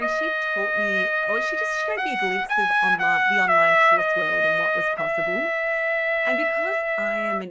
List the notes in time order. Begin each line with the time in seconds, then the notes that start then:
0.00 D#5
1.96 F#5
2.48 G#5
2.98 F#5
3.48 E5
3.97 D#5
4.97 E5